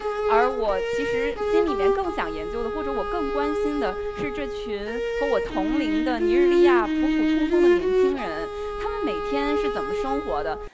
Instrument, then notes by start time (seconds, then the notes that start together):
viola
0.00 G#4
0.68 A#4
1.35 G#4
1.67 G4
2.04 G#4
4.86 A#4
5.50 D#4
6.19 F4
6.83 D#4
7.49 F4
7.80 F#4
8.18 G#4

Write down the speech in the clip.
而我其实心里面更想研究的，或者我更关心的是这群和我同龄的尼日利亚普普通通的年轻人，他们每天是怎么生活的？